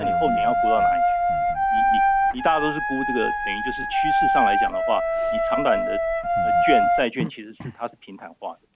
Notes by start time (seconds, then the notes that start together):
0.00 F5
1.54 G5
2.38 G#5
3.91 G5
4.70 E5
6.22 F5